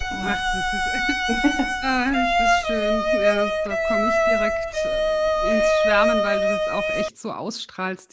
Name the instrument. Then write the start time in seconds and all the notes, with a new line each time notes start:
violin
0.00 F#5
2.13 F5
2.63 D#5
3.69 E5
4.73 D#5